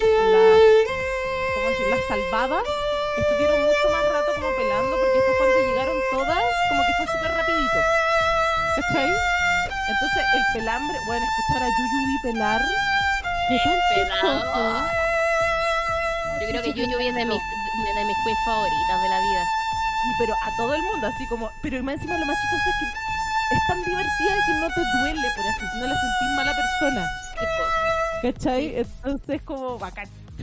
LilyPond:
\new Staff \with { instrumentName = "violin" } { \time 4/4 \tempo 4 = 68 a'4 c''2 d''4~ | d''4 c''2 f''4 | e''2 f''4 g''4 | a''2 g''4 f''4 |
e''2. a''4~ | a''1~ | a''4 gis''4 a''4 gis''4 | fis''8 gis''16 a''16 fis''2 e''4 | }